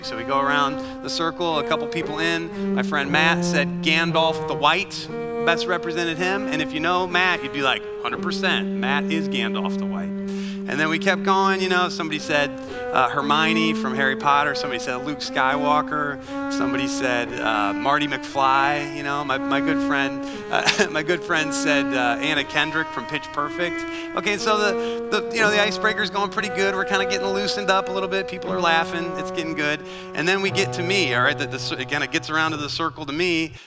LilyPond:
\new Staff \with { instrumentName = "double bass" } { \time 4/4 \tempo 4 = 59 c'4. ais8 gis8 g8 f4 | dis4 ais4 c'4 gis4 | g1 | c'8 b8 a4 b4 c'4 |
cis'4 d'4 e'4 cis'4 | gis4 cis'4 dis'4 e'4 | ais4 fis4 b2 | fis2 b,2 | }